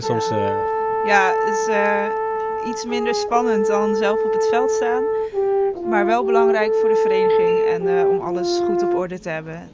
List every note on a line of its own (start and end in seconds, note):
0.01 2.88 A4
2.88 3.29 G#4
3.31 5.32 A4
5.32 5.73 G4
5.75 6.16 F4
6.16 6.58 G4
6.58 7.79 A4
7.79 8.20 G4
8.21 9.03 F4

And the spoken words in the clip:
Soms... Ja, uh... ja het is uh, iets minder spannend dan zelf op het veld staan. Maar wel belangrijk voor de vereniging en om alles goed op orde te hebben.